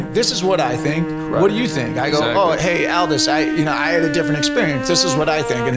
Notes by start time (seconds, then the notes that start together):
0.00 D#3
2.62 D#4
3.68 D4
4.70 C4
5.21 A#3